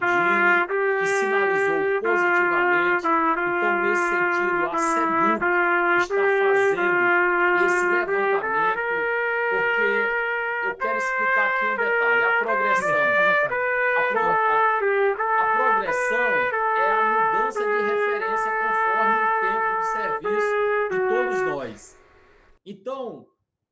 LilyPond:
\new Staff \with { instrumentName = "trumpet" } { \time 4/4 \tempo 4 = 89 f'4 g'2 f'4~ | f'8 e'8 f'2 e'4 | f'4 g'4 f'2 | g'8 a'8 ais'2. |
c''4. ais'4 c''8 d''4 | b'4 a'4 g'8 a'4 b'8~ | b'8 a'4. gis'4 a'4~ | a'2 gis'4 fis'4 | }